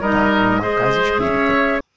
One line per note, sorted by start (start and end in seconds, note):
0.00 0.60 G3
0.00 0.61 D#4
0.00 0.60 A#4
0.00 1.19 D#5
0.61 1.22 G#3
0.61 1.81 G#4
0.61 1.21 C5
1.19 1.81 C#4
1.19 1.81 C#5
1.19 1.79 E5